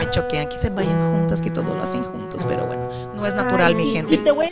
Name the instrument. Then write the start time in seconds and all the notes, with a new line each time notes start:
double bass
0.00 B3
0.81 E3
1.62 F#3
2.41 B2
3.24 B3
3.63 A3
4.05 G#3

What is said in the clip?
me choquean. Que se vayan juntas, que todo lo hacen juntos. Pero bueno, no es natural, Ay, mi sí, gente. Y te voy a